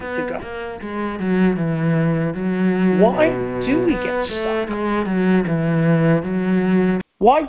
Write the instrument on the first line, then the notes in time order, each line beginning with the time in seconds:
cello
0.00 B3
0.41 A#3
0.81 G#3
1.19 F#3
1.56 E3
2.33 F#3
3.11 B2
3.90 B3
4.29 A3
4.67 G#3
5.05 F#3
5.47 E3
6.22 F#3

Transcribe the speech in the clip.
me to go. Why do we get stuck? Why